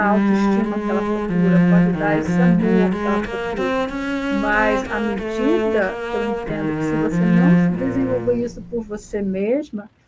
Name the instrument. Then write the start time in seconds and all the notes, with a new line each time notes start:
cello
0.00 G3
0.65 G#3
1.29 F3
1.93 D#3
2.27 F3
2.62 F#3
2.92 G#3
3.25 A#3
3.57 C4
3.89 C#4
4.52 C4
4.85 A#3
5.18 A3
5.82 A#3
6.48 D#3
7.11 F3
7.76 A#2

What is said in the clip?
autoestima que ela procura, pode dar esse amor que ela procura. Mas à medida que eu entendo que se você não desenvolver isso por você mesma,